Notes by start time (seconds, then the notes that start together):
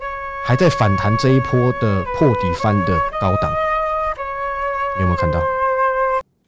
0.00 C#5
2.05 B4
2.59 C#5
3.11 D#5
4.17 C#5
5.17 C5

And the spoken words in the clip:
还在反弹这一波的破底翻的高档，你有没有看到？